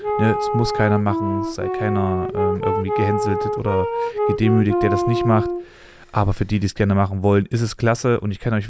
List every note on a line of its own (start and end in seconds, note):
0.00 1.03 G#4
1.03 1.54 E4
1.55 2.31 F#4
2.31 2.57 G#4
2.59 2.83 A4
2.83 3.60 G#4
3.63 4.12 A#4
4.12 4.38 G#4
4.39 4.64 F#4
4.64 5.67 F4